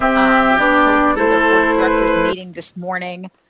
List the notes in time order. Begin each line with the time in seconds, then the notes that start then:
0.00 C4 G4 E5
0.58 B3 D4 D5
1.14 A3 E4 A4 C5
1.78 B4